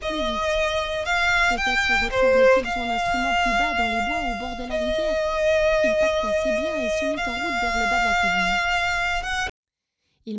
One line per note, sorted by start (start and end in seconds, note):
0.01 1.05 D#5
1.05 1.57 F5
1.57 2.09 G5
2.10 2.63 C5
2.64 4.70 F5
4.70 7.16 D#5
7.16 9.23 F5
9.23 9.49 F#5